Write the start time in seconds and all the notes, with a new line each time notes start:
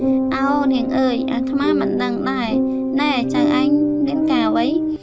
0.00 C4
1.62 G3
2.49 C4
3.32 D4
4.12 D#4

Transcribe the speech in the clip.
អោនាងអើយអាត្មាមិនដឹងដែរណែចៅឯងមានការអ្វី